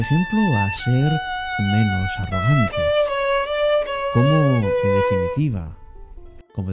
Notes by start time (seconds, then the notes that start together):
0.00 A5
0.78 F#5
2.31 E5
2.72 D5
3.08 C#5
3.46 D5
3.86 C#5
4.62 B4